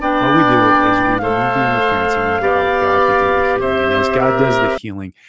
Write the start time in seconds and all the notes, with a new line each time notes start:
0.00 B3 D4 D5 G5
1.17 A3 A4 C5 F5
2.40 B3 G4 D5
3.59 C4 C5 E5
4.20 A#4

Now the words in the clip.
What we do is we remove the interference and we allow God to do the healing. And as God does the healing,